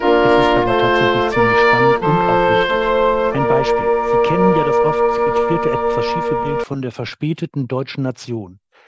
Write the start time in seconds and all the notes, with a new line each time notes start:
0.00 A#3 D4 F4 A#4
0.66 A3 F4 C5
1.31 A#3 A#4 D5
1.99 F3 A4 C5
2.67 A3 C5
3.30 A#4 D5
3.38 A#3